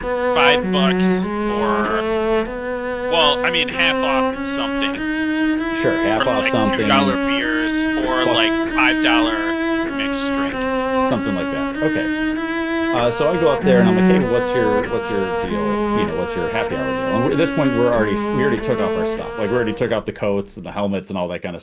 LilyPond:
\new Staff \with { instrumentName = "cello" } { \time 4/4 \tempo 4 = 97 b4 fis4 gis4 a4 | b2 c'4 cis'4 | dis'4 e'4 c'4 cis'4 | dis'4 e'4 dis'4 e'4 |
cis'4 c'4 cis'4 dis'4 | e'4 ais4 fis4 b4 | ais4 gis4 ais4 c'4 | cis'4 gis4 a4 ais4 | }